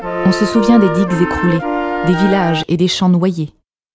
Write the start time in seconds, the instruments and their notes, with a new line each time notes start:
0.00 bassoon F3, clarinet F4, oboe A4, flute D#5
0.52 bassoon A#3, oboe A#4, flute D5
1.06 bassoon C4, clarinet D#4, oboe A4, flute C5
1.58 bassoon D4, clarinet F4, oboe A#4, flute F5
2.12 bassoon D#4, clarinet D#4, flute G5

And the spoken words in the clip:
on se souvient des digues écroulées, des villages et des champs noyés.